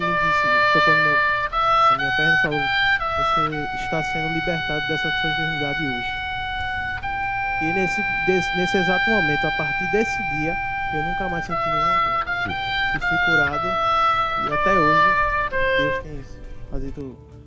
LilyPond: \new Staff \with { instrumentName = "oboe" } { \time 4/4 \tempo 4 = 120 d''2. e''4 | fis''4 g''4 e''4 fis''4~ | fis''1~ | fis''2 g''2~ |
g''1~ | g''2. e''4~ | e''8 f''8 g''4 f''4 e''4~ | e''4 d''2 c''4 | }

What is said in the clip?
mim e disse, tocou no meu, na minha perna e falou: Você está sendo libertado dessa sua enfermidade hoje. E nesse, desse- nesse exato momento, a partir desse dia, eu nunca mais senti nenhuma dor. E fui curado. E até hoje, Deus tem isso, feito,